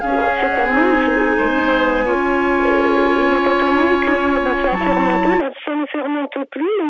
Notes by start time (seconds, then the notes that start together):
0.00 C#4 G#4 F5
0.35 F#5
0.68 C4 D#4 G#5
1.37 G#3 C5
2.04 C#4 F4 C#5
4.71 F#3 E4 A5